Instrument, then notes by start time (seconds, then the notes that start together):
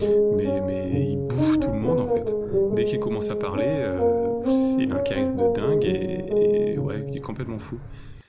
tuba
0.00 G#3
0.44 C#4
0.92 C#3
1.37 D#4
1.59 C#4
1.85 B3
2.07 A#3
2.25 G#3
2.52 G3
2.70 G#3
3.54 C#4
3.98 A#3
4.44 C4
4.91 C#4
5.14 C4
5.37 A#3
5.60 G#3
5.85 F#3
6.29 G#3
6.74 C#3